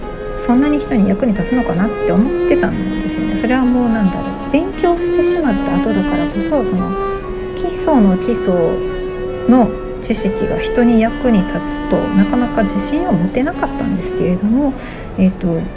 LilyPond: \new Staff \with { instrumentName = "viola" } { \time 4/4 \tempo 4 = 133 gis'2. ais'4 | gis'4 f'4 dis'2 | cis'2~ cis'8 dis'8 f'4 | cis'4 d'4 e'8 fis'8 g'4 |
fis'1~ | fis'2~ fis'8 a'4.~ | a'8 d'2.~ d'8~ | d'2 cis'4 fis'4 | }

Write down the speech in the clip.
そんなに人に役に立つのかなって思ってたんですよね。それはもうなんだろう。勉強してしまった後だからこそその基礎の基礎の知識が人に役に立つとなかなか自信を持てなかったんですけれども、えーと、